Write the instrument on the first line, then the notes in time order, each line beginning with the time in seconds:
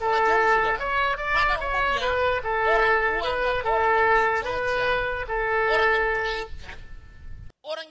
oboe
0.00 A4
0.79 C#5
1.17 D5
1.60 C#5
2.01 B4
2.43 A4
3.23 B4
3.63 A4
4.44 B4
5.27 A4